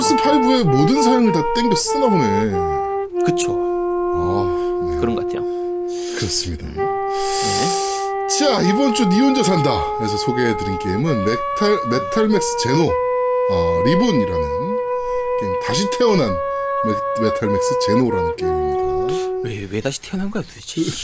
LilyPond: \new Staff \with { instrumentName = "saxophone" } { \time 4/4 \tempo 4 = 98 a'4 g'8 a'8 ais'4 a'4 | g'4 f'2.~ | f'2. g'4~ | g'2 gis'2~ |
gis'2 cis''2 | ais'4 b'2.~ | b'2~ b'8 cis''4.~ | cis''8 b'4 ais'8 fis'2 | }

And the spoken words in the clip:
플스 5의 모든 사양을 다 땡겨 쓰나 보네. 그쵸. 아, 네. 그런 것 같아요. 그렇습니다. 네. 자, 이번 주 니 혼자 산다. 에서 소개해드린 게임은 메탈, 메탈 맥스 제노, 어, 리본이라는 게임. 다시 태어난 메, 메탈맥스 제노라는 게임입니다. 왜, 왜 다시 태어난 거야, 도대체.